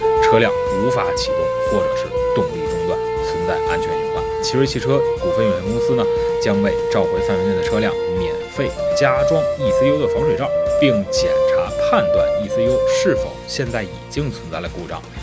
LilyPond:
\new Staff \with { instrumentName = "horn" } { \time 4/4 \tempo 4 = 144 a'4 b'2 c''4~ | c''4 b'4 a'2~ | a'2.~ a'8 ais'8~ | ais'8 c''4 ais'2~ ais'8~ |
ais'1~ | ais'8 c''8 d''2 c''4 | ais'4 d''4. c''4. | d''2 c''2 | }